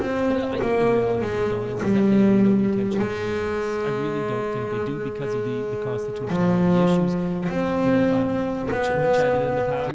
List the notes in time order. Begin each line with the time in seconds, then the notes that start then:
0.00 C4
0.61 A#3
1.21 G#3
1.82 G3
2.99 G#3
6.30 F3
7.49 C4
8.70 B3